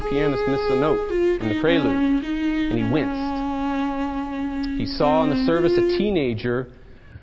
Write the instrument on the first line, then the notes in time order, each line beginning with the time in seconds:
viola
0.00 G#4
1.10 F4
1.41 D#4
1.65 C#4
2.22 D#4
2.78 C#4
4.99 C4
5.52 F4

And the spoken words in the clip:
pianist miss a note in the prelude, and he winced. He saw in the service a teenager